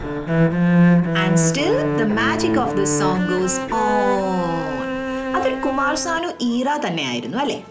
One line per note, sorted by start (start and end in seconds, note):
0.01 0.27 D3
0.27 0.51 E3
0.51 1.04 F3
1.05 1.56 E3
1.56 2.09 D3
2.12 2.63 A2
2.63 3.16 D3
3.17 3.41 D4
3.41 3.68 C4
3.71 4.19 B3
4.19 6.16 C4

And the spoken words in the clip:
And still the magic of the song goes on അതൊരു കുമാർ സാനു ഈറ തന്നെയായിരുന്നു അല്ലേ?